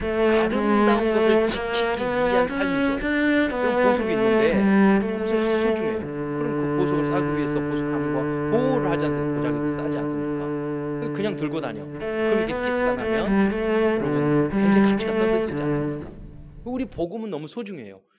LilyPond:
\new Staff \with { instrumentName = "cello" } { \time 4/4 \tempo 4 = 120 a4 gis4 a4 ais4 | b4 cis'4 d'4 b4 | a4 g4 a2 | d1~ |
d1~ | d1 | a4 b4 a8 g8 a4 | d4 g4 a4 d4 | }